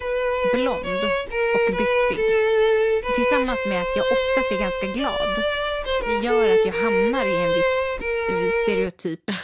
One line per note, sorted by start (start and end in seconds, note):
0.00 0.83 B4
0.83 1.26 C#5
1.31 1.72 A#4
1.72 2.15 B4
2.15 3.01 A4
3.02 3.45 B4
3.46 4.97 C5
4.98 5.84 D5
5.85 6.01 C5
6.01 6.23 A#4
6.28 6.71 A4
6.71 7.12 A#4
7.12 7.99 C5
8.00 8.86 A#4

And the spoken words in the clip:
blond och bystig. Tillsammans med att jag oftast är ganska glad gör att jag hamnar i en viss stereotyp